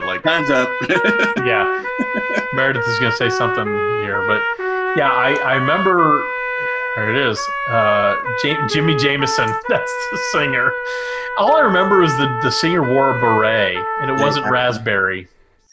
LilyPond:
\new Staff \with { instrumentName = "trumpet" } { \time 4/4 \tempo 4 = 131 cis''8 b'4. ais'4 fis'4 | b'2 ais'4 fis'4 | gis'4 ais'4 fis'4 b'4 | cis''4 b'2. |
cis''2 b'8 a'8 gis'4 | a'4 b'2.~ | b'4 a'2. | b'2 a'2 | }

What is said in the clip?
like, Time's up. yeah, Meredith is gonna say something here, but yeah, I I remember. There it is, uh, Jam- Jimi Jamison. That's the singer. All I remember was the the singer wore a beret, and it Yeah, wasn't I- raspberry.